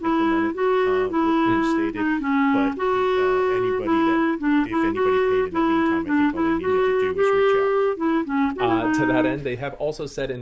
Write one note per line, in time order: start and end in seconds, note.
0.00 0.54 E4
0.54 1.09 F#4
1.09 1.91 E4
1.93 2.19 D#4
2.19 2.74 C#4
2.76 3.83 F#4
3.83 4.38 E4
4.38 4.66 D4
4.69 4.93 E4
4.93 5.48 F#4
5.51 6.05 E4
6.05 6.32 D4
6.33 6.60 E4
6.60 7.14 F#4
7.14 7.96 G4
7.96 8.24 E4
8.24 8.52 C#4
8.55 8.67 F#4
8.67 8.79 E4
8.79 9.34 D#4